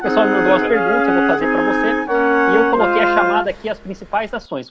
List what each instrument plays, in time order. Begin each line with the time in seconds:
0.00 bassoon C4, clarinet D#4 F#5, trumpet G#4
0.68 clarinet C#4 F5, bassoon C#4
1.05 clarinet F#5
1.37 bassoon C4, clarinet D#4 G#5
2.07 bassoon A#3, clarinet C#4 F#5, trumpet C#5
2.73 bassoon G#3, clarinet F4 F5, trumpet C5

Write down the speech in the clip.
pessoal me mandou uhum. as perguntas, eu vou fazer para você. E eu coloquei a chamada aqui as principais ações.